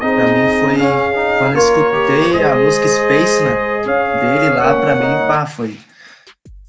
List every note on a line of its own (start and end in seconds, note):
0.00 0.78 C4
0.00 0.79 D#4
0.00 1.55 G#4
0.00 0.77 D#5
0.78 1.15 C#4
0.78 1.52 C#4
0.78 1.55 F5
1.15 1.53 D#4
1.52 2.29 A#3
1.52 1.92 F4
1.52 2.27 A#4
1.52 2.32 C#5
1.92 2.31 G4
2.27 4.61 G#4
2.27 3.81 C5
2.27 3.86 D#5
2.34 3.85 G#3
3.84 4.61 C#4
3.84 5.38 C#5
3.84 4.60 F5
4.60 5.38 A#3
4.60 5.00 C#4
4.60 5.37 F#5
5.01 5.39 D#4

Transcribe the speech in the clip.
Para mim foi quando eu escutei a música Spaceman dele lá, para mim, bah, foi